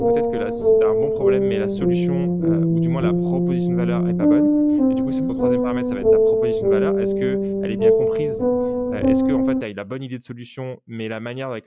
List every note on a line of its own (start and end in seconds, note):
0.00 0.60 A#3
0.61 1.19 A3
1.19 1.79 G3
1.81 2.39 F3
2.39 2.99 E3
2.99 4.19 F3
4.19 4.77 D4
4.77 5.37 C4
5.38 5.98 B3
6.02 6.61 A3
6.61 7.79 G3
7.79 8.39 A3
8.39 8.99 B3
9.01 9.61 C4